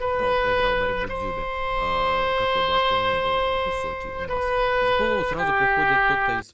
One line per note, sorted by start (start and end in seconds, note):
0.00 1.07 B4
1.08 4.28 C5
4.28 5.35 B4
5.38 6.42 G4